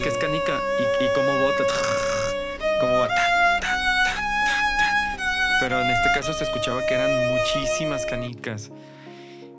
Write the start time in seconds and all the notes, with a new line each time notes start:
0.00 C#5
2.60 D#5
3.08 F5
3.63 F#5
4.16 G#5
5.17 F#5
5.69 F5
6.21 D#5